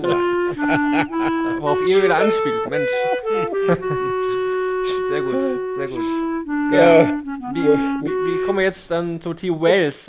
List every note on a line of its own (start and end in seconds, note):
0.00 0.54 F4
0.54 1.07 D4
1.08 1.61 E4
1.63 1.89 F#4
1.90 2.15 G4
2.15 2.68 A4
2.70 3.23 B4
3.23 3.49 A4
3.50 3.77 G4
3.78 5.91 F#4
5.91 6.44 E4
6.44 7.22 D4
7.22 7.36 C#4
7.39 7.51 B3
7.51 8.03 C#4
8.03 8.57 F#4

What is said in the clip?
sein. Worauf ihr wieder anspielt, Mensch. Sehr gut, sehr gut. Ja. Wie, wie, wie kommen wir jetzt dann zu Team Wales?